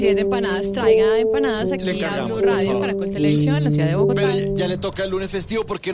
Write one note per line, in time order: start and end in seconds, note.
0.00 0.78 G3
0.81 1.59 A3
1.59 2.37 F#3
2.38 3.16 G3
3.16 3.94 D3
3.94 4.72 G3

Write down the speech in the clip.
si es de empanadas, traiga empanadas Le aquí a Blue Radio. Caracol Televisión, en la ciudad de Bogotá. pero ya- ya le toca el lunes festivo porque